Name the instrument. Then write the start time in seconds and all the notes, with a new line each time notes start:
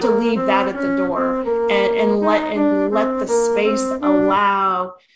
bassoon
0.00 A#3
0.35 C4
0.74 C#4
1.14 C4
1.44 A#3
2.20 D#4
2.54 D4
2.90 C4
3.27 A#3
3.63 C4
4.00 D4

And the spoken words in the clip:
to leave that at the door and, and let and let the space allow